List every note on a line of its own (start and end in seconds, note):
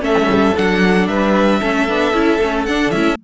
0.00 0.26 A3
0.00 0.53 C#4
0.00 1.09 A4
0.00 0.56 E5
0.26 0.52 G3
0.56 1.07 F#3
0.56 1.61 D4
0.56 1.07 F#5
1.07 1.60 G3
1.07 1.60 B4
1.07 2.64 E5
1.60 1.88 A3
1.60 1.87 C#4
1.60 3.16 A4
1.88 2.12 B3
1.88 2.13 D4
2.12 2.39 C#4
2.12 2.39 E4
2.40 2.67 A3
2.40 2.67 C#4
2.65 2.92 D4
2.65 2.94 D4
2.65 2.90 F#5
2.90 3.16 C#4
2.90 3.16 E4
2.90 3.16 E5